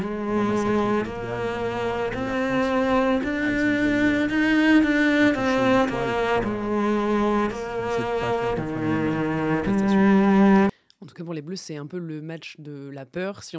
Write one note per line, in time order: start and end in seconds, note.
0.00 1.05 G#3
1.05 2.12 A#3
2.13 3.20 C4
3.23 4.29 D4
4.29 4.83 D#4
4.83 5.34 D4
5.34 5.88 C4
5.88 6.42 A#3
6.43 7.50 G#3
7.50 8.57 A#3
8.57 9.64 D#3
9.65 10.69 G3